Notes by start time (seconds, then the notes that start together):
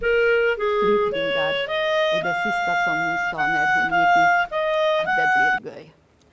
0.01 A#4
0.57 G#4
1.12 C#5
1.67 D#5
2.22 F5
3.36 F#5
3.90 F5
4.50 D#5
5.05 F#5